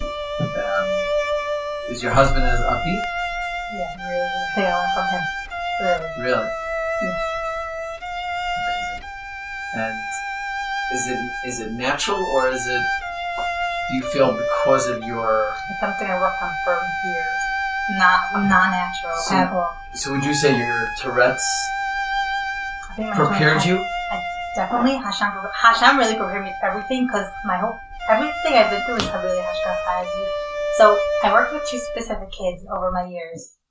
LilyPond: \new Staff \with { instrumentName = "violin" } { \time 4/4 \tempo 4 = 60 d''2 f''2 | g''4. f''8 e''2 | f''4 g''2. | a''8 g''8 f''4 d''4 g''4~ |
g''1 | gis''4 g''2 f''4~ | f''4 g''2. | f''4 dis''4 d''2 | }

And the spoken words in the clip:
um, is your husband as upbeat? yeah, really, really. I think I learned from him. Really. Really? Yeah. Amazing. And is it is it natural or is it? do you feel because of your It's something I worked on for years. Not not natural So- at all. so would you say your Tourette's I think my prepared you? Definitely, Hashem. Hashem really prepared me for everything because my whole everything I've been through is really Hashem has you. So I worked with two specific kids over my years